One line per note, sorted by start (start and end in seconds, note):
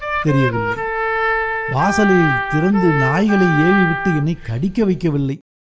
0.00 0.25 D5
0.27 0.52 C5
0.52 0.76 A#4
0.76 1.76 A4
1.77 2.73 G4
2.73 3.23 A4
3.27 4.27 G4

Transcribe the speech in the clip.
தெரியவில்லை. வாசலை திறந்து நாய்களை ஏவிவிட்டு என்னை கடிக்க வைக்கவில்லை.